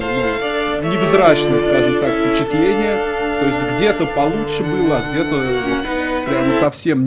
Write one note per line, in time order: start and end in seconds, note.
0.00 0.20 F4
0.00 1.03 A4
0.00 0.39 C5
0.00 0.81 F5
0.21 0.41 E4
0.40 0.83 D4
0.40 0.81 D5
0.83 1.24 A3
0.83 1.24 C#5
0.83 1.24 E5
1.03 1.22 G4
1.22 1.63 D3
1.22 2.05 F4
1.22 5.43 A4
1.22 2.05 D5
1.63 2.04 D4
2.05 2.46 C#4
2.05 2.46 E4
2.05 2.46 E5
2.47 4.21 D4
2.47 5.45 D4
2.47 4.62 F5
4.21 5.43 D3
4.62 6.26 F#5
5.43 5.84 A#3
5.43 5.83 F#4
5.43 5.64 F#4
5.64 5.83 C#4
5.83 6.25 B3
5.83 6.24 D#4
5.83 6.45 B4
6.25 6.66 C4
6.25 6.66 E4
6.25 6.66 E5
6.45 6.66 A4